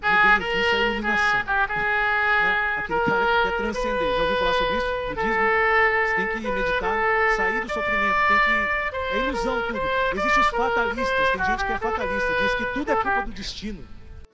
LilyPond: \new Staff \with { instrumentName = "oboe" } { \time 4/4 \tempo 4 = 145 gis'4 ais'4. gis'4 g'8 | gis'2. ais'4~ | ais'4 b'2.~ | b'8 a'2. b'8~ |
b'8 a'2 d''4.~ | d''4. c''4 ais'4 c''8~ | c''8 d''4 ais'4 c''4 fis'8 | g'8 a'8 b'2 a'8 g'8 | }